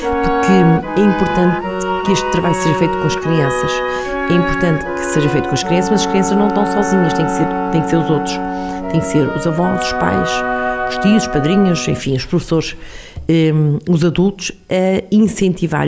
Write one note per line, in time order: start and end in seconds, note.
0.00 0.80 A#3
0.00 0.81 C#4
0.00 0.80 C#5
0.00 0.82 F#5
0.81 1.61 G#3
0.81 1.23 D#4
0.81 1.61 B4
0.81 1.59 G#5
1.24 1.64 F4
1.59 2.01 F#3
1.59 4.83 F#4
1.59 2.02 A#4
1.59 3.19 A#5
2.02 2.41 G#3
2.02 2.42 B4
2.41 3.21 F#3
2.41 2.80 C#5
2.80 3.20 A#4
3.21 4.03 B3
3.21 4.02 D#5
3.21 5.21 G#5
4.03 4.80 C#4
4.03 4.83 C#5
4.80 5.60 C#3
4.80 5.63 F4
4.80 5.64 B4
5.23 8.81 F#5
5.61 9.61 F#3
5.61 8.82 A4
5.67 9.64 C#4
8.81 9.61 A#4
8.81 9.21 E5
9.24 12.04 D#5
9.61 12.02 B2
9.61 12.04 B3
9.61 12.01 F#4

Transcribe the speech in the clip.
porque é importante que este trabalho seja feito com as crianças. É importante que seja feito com as crianças, mas as crianças não estão sozinhas, tem que ser, tem que ser os outros. Tem que ser os avós, os pais, os tios, os padrinhos, enfim, os professores, um, os adultos, a incentivar.